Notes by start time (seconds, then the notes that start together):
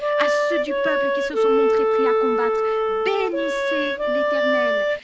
0.00 D5
0.67 C#5
1.33 A4
3.32 C#5
3.98 D5